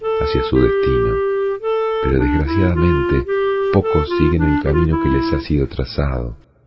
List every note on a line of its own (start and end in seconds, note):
0.00 0.52 A4
0.52 1.59 G4
1.59 2.14 A4
2.15 2.42 D4
2.44 2.71 E4
2.73 3.24 F4
3.24 3.79 G4
3.81 4.07 A4
4.07 4.34 F4
4.35 4.63 D4
4.64 4.72 G4
4.72 4.86 F4
4.88 5.43 E4